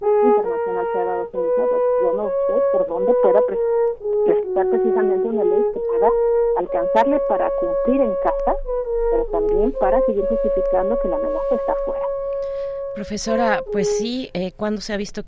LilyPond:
\new Staff \with { instrumentName = "horn" } { \time 4/4 \tempo 4 = 136 gis'4 ais'2 b'4~ | b'4 cis''4. b'4. | ais'4 gis'4 fis'2 | gis'4 ais'2 cis''4~ |
cis''2.~ cis''8 b'8 | ais'4 gis'4 c''4 cis''4~ | cis''1~ | cis''2 c''4 gis'4 | }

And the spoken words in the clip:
internacional se ha dado a sí misma, pues yo no sé por dónde pueda presentar precisamente una ley que pueda alcanzarle para cumplir en casa, pero también para seguir justificando que la amenaza está afuera. Profesora, pues sí, eh, cuando se ha visto